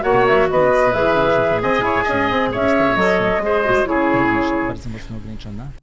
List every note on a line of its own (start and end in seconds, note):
0.00 0.48 A#3
0.00 0.90 F#4
0.00 0.47 C#5
0.00 0.25 F#5
0.26 0.49 E5
0.50 0.93 B3
0.50 1.62 B4
0.50 0.92 D#5
0.92 1.61 E3
0.92 2.96 G#4
0.92 1.60 E5
1.61 1.81 C4
1.61 1.84 D#5
1.61 2.52 G#5
1.81 2.03 E4
1.81 2.03 C#5
2.03 2.30 C#4
2.03 2.49 D#5
2.30 2.52 C4
2.51 2.96 C#4
2.51 3.42 C#5
2.51 2.96 E5
2.96 3.37 F#3
2.96 3.41 A4
2.96 3.86 D#5
3.37 3.82 G#3
3.37 3.64 G#4
3.45 3.88 C5
3.64 3.84 F#4
3.84 4.77 C#3
3.84 4.75 E4
3.84 4.79 G#4
3.84 4.76 C#5